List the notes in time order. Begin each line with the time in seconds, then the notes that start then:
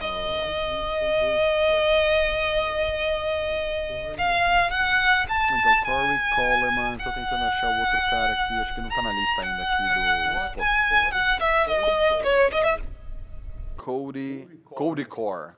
0.00 D#5
4.17 F5
4.70 F#5
5.28 A5
5.84 G#5
6.99 F#5
8.89 A#5
9.42 F#5
10.59 G#5
11.11 F#5
11.39 E5
11.67 D#5
12.23 C#5
12.52 D#5
12.63 E5